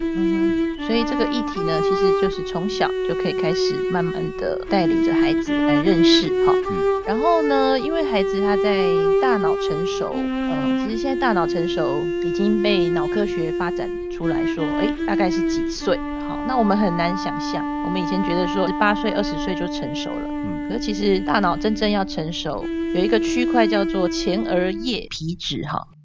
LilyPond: \new Staff \with { instrumentName = "viola" } { \time 4/4 \tempo 4 = 77 e'4 d'4 g'4 fis'4~ | fis'2 e'4 d'8 e'8 | fis'8 g'8 a'4 g'2~ | g'4 c'4 f'2~ |
f'2~ f'16 e'8 d'8 e'8.~ | e'16 d'2.~ d'8.~ | d'1~ | d'4 e'2. | }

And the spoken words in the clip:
嗯哼，所以这个议题呢，其实就是从小就可以开始慢慢的带领着孩子来认识哈。嗯。然后呢，因为孩子他在大脑成熟，呃，其实现在大脑成熟已经被脑科学发展出来说，诶，大概是几岁？好，那我们很难想象，我们以前觉得说八岁、二十岁就成熟了，嗯可是其实大脑真正要成熟，有一个区块叫做前额叶皮质哈，